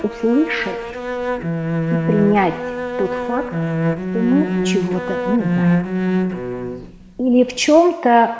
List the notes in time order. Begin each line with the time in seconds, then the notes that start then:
0.00 A#3
0.94 B3
1.42 E3
2.37 B3
3.51 E3
3.97 F#3
4.94 B3
5.39 F3
5.84 F#3
6.33 B2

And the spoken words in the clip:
услышать и принять тот факт, что мы чего-то не знаем. Или в чем-то